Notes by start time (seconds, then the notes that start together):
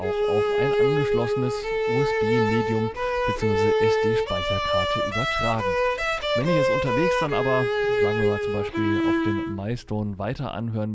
0.00 G#4
1.62 A4
2.95 B4
3.40 A4
4.26 D5
5.11 E5
5.58 B4
5.98 E5
6.21 D5
6.44 C5
6.85 B4
7.28 G#4
8.73 E4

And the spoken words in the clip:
auch auf ein angeschlossenes USB-Medium bzw. SD-Speicherkarte übertragen. Wenn ich es unterwegs dann aber, sagen wir mal zum Beispiel auf dem Milestone weiter anhören